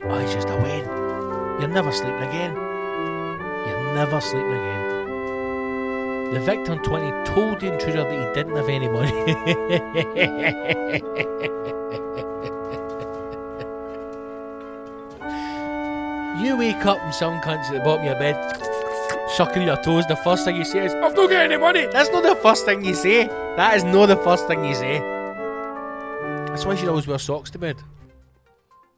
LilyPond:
<<
  \new Staff \with { instrumentName = "trumpet" } { \time 4/4 \tempo 4 = 71 g'4. a'8 b'4 cis''4 | d''4 b'4 e''2 | d''4 e''4 cis''2 | fis''4 e''2.~ |
e''2 fis''4. g''8 | a''4 g''4 a''4 g''4 | fis''4 e''2 fis''4~ | fis''4 e''4. d''4. | }
  \new Staff \with { instrumentName = "horn" } { \time 4/4 d'4 e'8 fis'8 g'2 | a'4 g'2.~ | g'8 f'8 e'2. | d'4 a'2.~ |
a'1~ | a'4 d''4 cis''4 d''8 e''8~ | e''8 d''4. cis''8 b'8 a'4 | b'2 a'2 | }
  \new Staff \with { instrumentName = "trombone" } { \time 4/4 b4 c'4 d'4 e'4 | d'2 c'2 | d'4 b4 a2~ | a8 b8 cis'2.~ |
cis'2 d'2 | e'4 d'8 e'8 fis'4. e'8 | fis'8 a'8 b'4 a'8 g'8 fis'8 e'8 | d'2 cis'4 fis'4 | }
  \new Staff \with { instrumentName = "tuba" } { \time 4/4 g,4 g2 fis8 e8 | fis4 g4 c'2 | g4 gis4 a2 | d'4 a2.~ |
a2 d'2 | cis'4 b4 a4 b8 cis'8 | d'4 g4 a4 d'8 cis'8 | b8 a8 g4 a4 d4 | }
>>